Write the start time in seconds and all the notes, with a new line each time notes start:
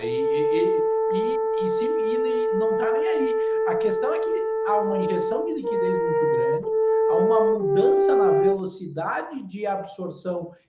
0.00 A4
5.63 A#4
6.63 A4
7.59 G4